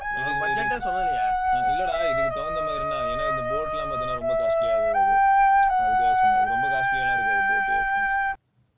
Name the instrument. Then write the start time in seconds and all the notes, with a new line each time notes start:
flute
0.00 G#5
0.79 F#5
1.92 E5
2.30 D#5
4.20 E5
4.93 G5
5.69 F#5
6.45 G5